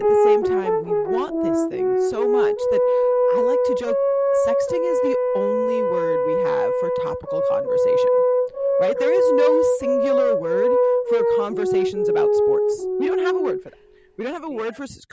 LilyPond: \new Staff \with { instrumentName = "horn" } { \time 4/4 \tempo 4 = 141 gis'4 fis'8 a'8 gis'8 fis'8 e'4 | fis'4 gis'4 b'2~ | b'4 cis''2 b'4~ | b'1~ |
b'4 cis''4 b'2 | cis''4 b'2 cis''4~ | cis''8 b'4. ais'4 fis'4 | gis'2 fis'2 | }